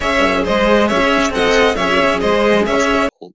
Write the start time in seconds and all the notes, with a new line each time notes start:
0.00 C#4 G#4 C#5 E5
0.44 G#3 C5 D#5
0.87 C#4 C#5 E5
1.30 C4 A4 D#5 F#5
1.75 C#4 G#4 C#5 E5
2.20 G#3 C5 D#5
2.65 C#4 C#5 E5